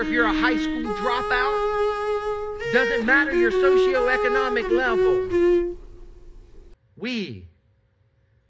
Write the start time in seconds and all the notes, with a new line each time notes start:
0.00 D#4
0.84 G#4
2.60 A#4
3.06 D#4
3.31 F4
3.50 F#4
3.94 G#4
4.61 F#4
4.69 F4
4.85 F#4
5.30 F4